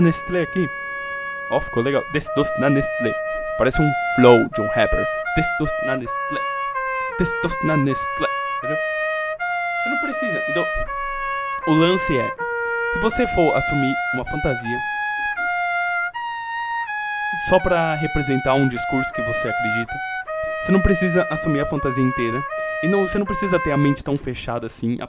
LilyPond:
\new Staff \with { instrumentName = "trumpet" } { \time 4/4 \tempo 4 = 80 cis''2. dis''4~ | dis''4 f''4 dis''4 f''8 dis''8 | cis''4 c''8 ais'8 c''8 cis''4 dis''8~ | dis''8 f''4 dis''4 cis''4 c''8~ |
c''8 ais'4 f''4. fis''8 gis''8~ | gis''8 f''4 ais''4 gis''4 fis''8~ | fis''4 f''8 dis''8 f''8 fis''8 dis''4~ | dis''4 cis''4 dis''4 c''4 | }